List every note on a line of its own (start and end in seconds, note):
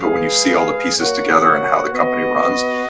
0.00 0.98 G#3
0.00 1.00 G#4
0.00 0.96 B4
0.00 0.97 F5
0.96 1.92 A#3
0.96 2.89 F#4
0.96 1.91 C#5
0.96 1.94 F#5
1.91 2.89 B3
1.91 2.87 B4
1.91 2.89 D#5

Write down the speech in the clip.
But when you see all the pieces together and how the company runs,